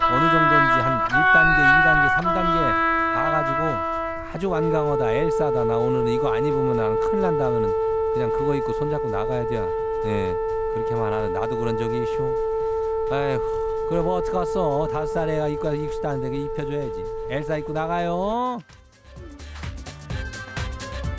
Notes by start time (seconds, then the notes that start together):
0.00 E4
1.11 F#4
2.22 E4
4.44 A4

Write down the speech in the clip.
어느 정도인지 한 1단계, 2단계, 3단계 봐가지고 아주 완강하다 엘사다 나 오늘은 이거 안 입으면 나는 큰일 난다 하면은 그냥 그거 입고 손잡고 나가야 돼. 예. 그렇게만 하는 나도 그런 적이 있쇼. 아이고 그래 뭐 어떡하겠어? 다섯 살 애가 입고 입시도 안 되게 입혀줘야지. 엘사 입고 나가요.